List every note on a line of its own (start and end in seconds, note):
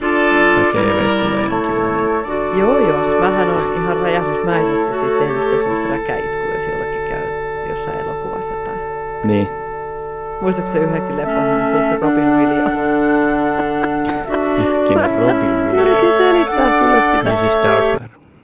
0.00 0.73 D4
0.00 0.74 F4
0.00 0.74 A4
0.00 1.49 D5
0.74 1.49 G3
0.74 2.24 E4
0.74 1.49 A#4
1.49 2.24 A3
1.49 15.75 A4
1.49 2.23 C#5
2.23 4.49 D3
2.23 4.48 F#4
2.23 4.48 D5
4.48 5.99 A3
4.48 4.85 E4
4.48 5.99 C#5
4.88 5.25 F#4
5.25 5.63 G4
5.66 6.01 E4
5.99 10.46 D3
5.99 11.24 F#4
5.99 11.22 D5
10.46 11.21 F#3
11.22 11.99 A3
11.22 11.99 C#4
11.22 11.97 E5
12.00 14.25 D4
12.00 12.74 D4
12.00 14.25 F#5
12.74 14.24 D3
14.25 15.00 D4
14.25 14.98 F#4
14.25 14.62 E5
14.63 15.00 D5
14.98 15.74 C#4
14.98 15.73 E4
14.98 16.46 E5
15.74 16.49 A3
15.74 17.61 A4
15.74 16.50 C#5
16.46 17.25 D4
16.46 17.24 D5
16.46 17.21 F#5
17.23 17.98 A3
17.23 17.98 C#5
17.23 17.98 E5
17.63 17.98 G4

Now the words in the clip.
Niin. Tai TVstä tulee jonkinlainen Joo, joo. Siis mähän on ihan räjähdysmäisesti siis tehnyt sitä semmoista räkäitkua, jos jollekin käy jossain elokuvassa jotain. Niin. Muistatko se yhdenkin leffan, se, missä on se Robin Williams? Hetkinen, Robin Williams. Yritin selittää sulle sitä. Mrs. Doubtfire.